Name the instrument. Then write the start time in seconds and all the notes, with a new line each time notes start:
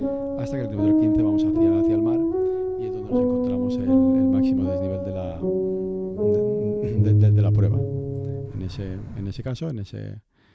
tuba
0.00 C#4
0.77 D#4
1.55 E4
2.31 F#4
3.10 B3
3.86 C4
4.63 C#4
5.40 F#3
6.16 G#3
6.95 G#2
7.71 C#3